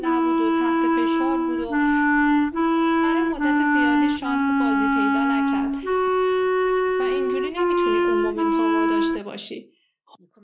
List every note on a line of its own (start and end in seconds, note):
0.00 1.67 E4
1.68 2.51 D4
2.52 3.35 E4
3.35 4.19 D4
4.20 5.83 C#4
5.83 7.49 F#4
7.53 8.34 F4
8.34 9.17 E4